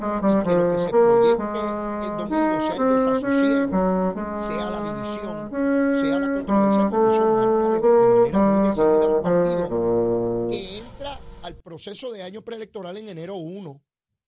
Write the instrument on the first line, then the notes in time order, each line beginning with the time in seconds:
bassoon
0.00 G#3
0.21 G3
0.43 F3
0.91 A#3
1.37 G#3
2.29 D#4
2.76 C4
3.21 C#4
3.71 F#3
4.14 G#3
5.50 C#4
6.47 G3
6.90 A3
7.80 A#3
8.32 G3
8.75 D#3
9.23 F3
9.68 A#2